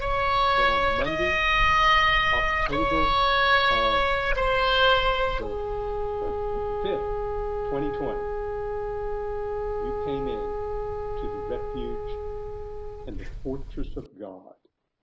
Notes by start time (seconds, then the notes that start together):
0.00 C#5
1.05 D#5
2.71 C#5
4.35 C5
5.40 G#4